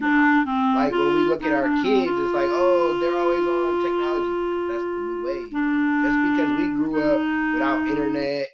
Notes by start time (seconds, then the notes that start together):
0.01 D4
0.45 C4
0.89 F4
1.39 D#4
1.61 D4
1.83 C4
2.04 F4
5.51 D4
6.90 D#4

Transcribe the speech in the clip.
now. Like when we look at our kids, it's like, oh, they're always on technology because that's the new wave. Just because we grew up without internet